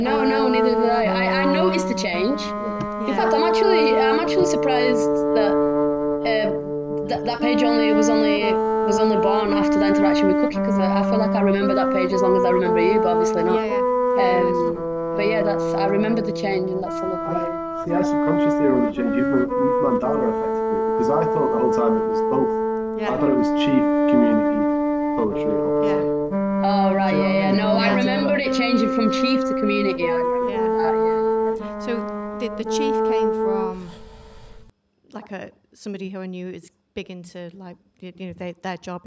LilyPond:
\new Staff \with { instrumentName = "bassoon" } { \time 4/4 \tempo 4 = 57 a4 fis4 gis4 a4 | d2. d'4 | a4 d'4 g4 c'8 b8 | a4 b4 e2 |
e'4 d'4 cis'8 b8 a4~ | a2 d'2 | d4 g2 c'4~ | c'8 b8 a4 gis4 a4 | }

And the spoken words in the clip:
No, no, neither did I. I, I noticed the change. yeah In fact, I'm actually, I'm actually surprised that uh, that that page only was only was only born after the interaction with Cookie because I, I feel like I remember that page as long as I remember you, but obviously not. yeah, yeah, it's Um, not- But yeah, that's I remember the change, and that's a lovely. I, see, I subconsciously remember the change. You've, Man- you've Mandela affected me because I thought the whole time it was both. yeah I thought it was chief community poetry officer. Yeah. Oh right, Do yeah, I yeah. mean? No, I Yeah, remembered it changing from chief to community. I remember Yeah. that. Yeah, yeah, yeah. So the the chief came from like a somebody who I knew is big into like you know they, their job